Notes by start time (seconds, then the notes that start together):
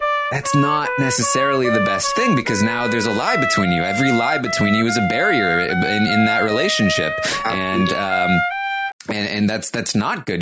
0.00 D5
0.42 C#5
0.83 B4
1.21 C#5
1.63 D5
2.02 C#5
2.45 B4
3.25 E5
3.63 F5
4.44 E5
4.87 F5
5.68 F#5
6.08 F5
6.48 D#5
7.30 C#5
8.09 F5
8.50 G5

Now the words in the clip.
that's not necessarily the best thing because now there's a lie between you. Every lie between you is a barrier in, in that relationship. Absolutely. And um and and that's that's not good.